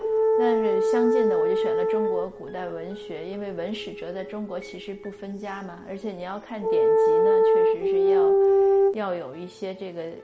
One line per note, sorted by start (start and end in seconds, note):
0.00 2.30 A4
2.30 6.61 G#4
6.61 7.77 A4
7.80 8.94 G4